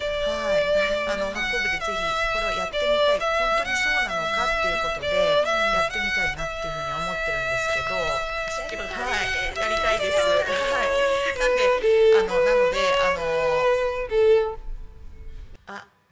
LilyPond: \new Staff \with { instrumentName = "violin" } { \time 4/4 \tempo 4 = 132 d''2. fis''4 | e''2 d''4 e''4 | fis''4 e''2 d''4 | e''4 fis''4 e''2~ |
e''1 | fis''4 e''4 d''4 cis''4~ | cis''4 b'4 a'4 b'4 | cis''4 b'2 a'4 | }